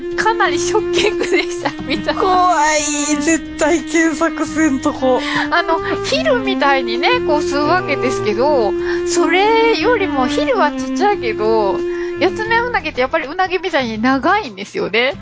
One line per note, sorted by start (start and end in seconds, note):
0.00 1.65 F4
1.65 2.76 D#4
2.76 3.32 D4
3.32 4.98 D#4
4.98 5.54 D4
5.55 6.08 G4
6.08 6.63 C4
6.63 7.74 F4
7.78 8.29 G4
8.29 9.40 F4
9.43 9.97 D#4
9.97 10.51 D4
10.51 11.06 C4
11.08 12.75 F4